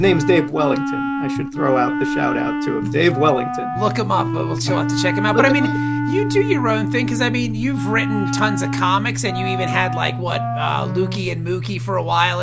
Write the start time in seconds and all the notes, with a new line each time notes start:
0.00 D4
0.50 C#4
1.51 D4
3.06 B3
4.13 E4
4.62 D4
7.69 C#4
9.22 B3
10.24 A#3
10.73 F#3